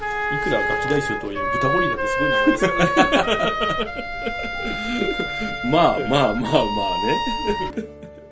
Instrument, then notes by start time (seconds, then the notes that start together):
oboe
0.00 G#4
1.34 C#5
1.96 C5
2.58 C#5
3.22 D#5
3.85 F5
6.44 A#5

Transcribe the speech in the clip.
いくらガキ大将とはいえ、豚ゴリラってすごい名前ですからね。まあまあまあまあね。